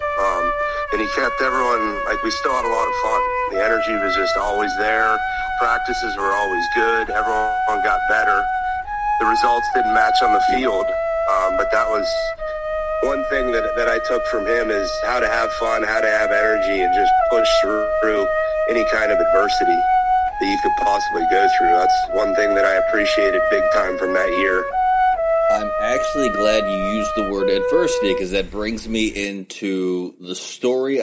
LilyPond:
\new Staff \with { instrumentName = "flute" } { \time 4/4 \tempo 4 = 68 d''4 cis''2 b'4 | e''4 fis''2 gis''4 | fis''2 gis''4 fis''4 | e''2 dis''2~ |
dis''2 e''4 fis''8 e''8 | dis''4. e''8 fis''4 gis''4 | fis''4 e''4 dis''4 cis''4 | fis''8 e''8 dis''2 b'4 | }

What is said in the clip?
Um, and he kept everyone like we still had a lot of fun. The energy was just always there. Practices were always good. Everyone got better. The results didn't match on the field, um, but that was one thing that that I took from him is how to have fun, how to have energy, and just push through any kind of adversity that you could possibly go through. That's one thing that I appreciated big time from that year. I'm actually glad you used the word adversity because that brings me into the story